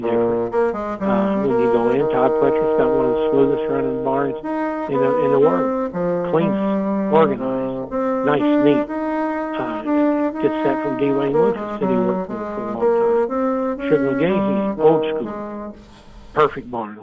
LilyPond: \new Staff \with { instrumentName = "bassoon" } { \time 4/4 \tempo 4 = 122 ais,4 ais8 gis8 g4 ais4 | dis1~ | dis4 dis'4 b4 c'4 | f4 g2 c4 |
c'4 d'4 dis'2 | d'4 dis'2 ais8 gis8 | fis4 gis4 ais4 c'4 | cis'4 g4 dis4 gis4 | }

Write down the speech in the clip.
different. Uh, when you go in, Todd Pletcher's got one of the smoothest running barns in the in the world, cleanest, organized, nice, neat. Uh, gets that from D. Wayne Lukas that he worked for for a long time. Shug McGaughey, old school, perfect barn